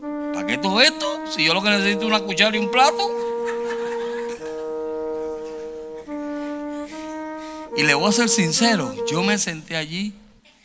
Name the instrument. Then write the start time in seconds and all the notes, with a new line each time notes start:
bassoon
0.00 D4
0.82 D#4
1.67 D#3
2.50 A#3
4.37 D#3
6.05 D4
6.89 D#4
7.70 A#3
8.55 C4
8.95 A#3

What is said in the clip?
¿Para qué todo esto? Si yo lo que necesito es una cuchara y un plato. Y le voy a ser sincero, yo me senté allí